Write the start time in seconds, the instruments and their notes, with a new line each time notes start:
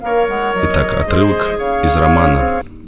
0.00 bassoon A#3, clarinet A#4, oboe C#5, flute F5
0.28 bassoon G#3, flute F#5
0.53 bassoon F#3, flute D#5
1.05 bassoon G#3, clarinet G#4, oboe C5
1.58 bassoon C#3, oboe C#5, flute F5
2.13 bassoon C#4
2.37 bassoon C4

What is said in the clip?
Итак, отрывок из романа